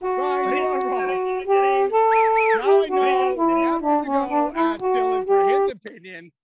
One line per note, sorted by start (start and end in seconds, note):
0.01 1.44 F#4
1.44 1.89 G4
1.89 2.61 A4
2.61 2.85 G4
2.86 3.34 F#4
3.34 3.80 E4
3.80 4.03 D4
4.03 4.27 C#4
4.27 4.51 D4
4.52 4.76 E4
4.77 5.24 F#4
5.24 5.70 G4